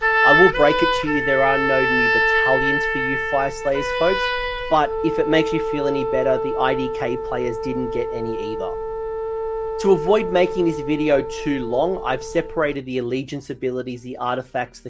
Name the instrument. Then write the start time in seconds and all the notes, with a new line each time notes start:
oboe
0.01 A4
0.53 B4
1.05 A4
3.73 B4
4.79 A4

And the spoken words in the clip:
I will break it to you. There are no new battalions for you Fyreslayers folks. But if it makes you feel any better, the IDK players didn't get any either. To avoid making this video too long, I've separated the allegiance abilities, the artifacts, the